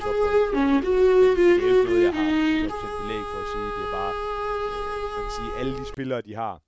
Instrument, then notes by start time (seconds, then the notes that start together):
viola
0.00 G#4
0.53 C#4
0.82 F#4
1.36 F4
1.58 F#4
1.87 F4
2.12 D#4
2.69 G#4